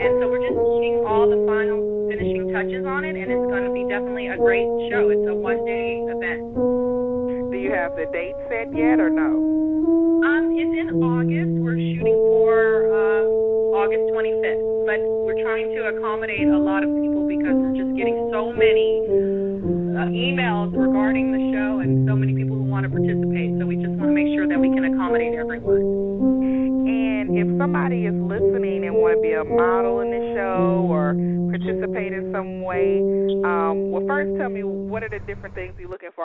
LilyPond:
\new Staff \with { instrumentName = "tuba" } { \time 4/4 \tempo 4 = 55 b8 ais8 gis4 fis4 b4 | ais8 gis8 ais4 b4 cis'4 | dis'4 e'4 e4 a4~ | a2. d'4 |
c'8 ais8 a8 g8 f4 c'4 | c4 f4 d'8 c'8 ais8 g8 | c'4 f4 g8 a8 ais4 | f4 fis4 g2 | }